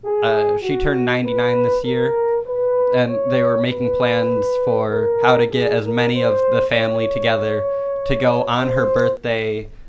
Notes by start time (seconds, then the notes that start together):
0.03 G#4
0.61 F#4
1.24 B4
1.83 A#4
2.45 B4
3.06 C#5
3.68 B4
4.89 A#4
5.50 G#4
5.85 A#4
6.14 C5
6.70 C#5
8.59 C5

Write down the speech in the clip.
uh, she turned 99 this year and they were making plans for how to get as many of the family together to go on her birthday